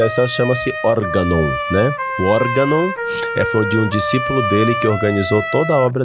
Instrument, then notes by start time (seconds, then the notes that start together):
trumpet
0.00 D#5
1.01 D5
1.98 C5
2.96 A#4
3.90 D5
4.89 E5